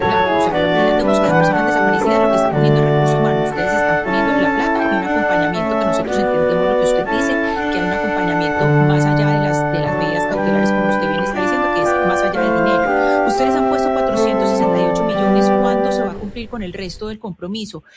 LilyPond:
<<
  \new Staff \with { instrumentName = "clarinet" } { \time 4/4 \tempo 4 = 119 cis''4 d''4 e''8 fis''16 g''16 fis''4 | e''4 d''2 fis''4 | a''4. g''8 fis''4 e''4 | d''2 a''4 fis''4~ |
fis''2.~ fis''8 a''8~ | a''8 g''2 a''4 g''8~ | g''8 f''2 e''4.~ | e''4 d''2. | }
  \new Staff \with { instrumentName = "flute" } { \time 4/4 a'8 gis'8 fis'4 b'4 a'4~ | a'8 g'8 fis'2 a'4~ | a'1 | fis'2 a'2~ |
a'1~ | a'8 b'2 d''4.~ | d''8 c''4 g'2~ g'8 | a'2 g'2 | }
  \new Staff \with { instrumentName = "horn" } { \time 4/4 fis'8 e'8 d'2. | cis'4 a2 d'4 | e'8 d'8 e'4 d'4 cis'4 | b2 e'4 d'4~ |
d'1~ | d'2~ d'8 f'4.~ | f'8 e'4 d'4 c'4.~ | c'2 b2 | }
  \new Staff \with { instrumentName = "double bass" } { \time 4/4 fis4 b8 a8 g8 e8 a8 g8 | a4 d2 d'4 | cis'2 d'4 a4 | b2 cis'4 d'4~ |
d'4 d2~ d8 fis8~ | fis8 g2 d'4 b8~ | b8 a4 b4 c'4. | a8 g8 f4 g2 | }
>>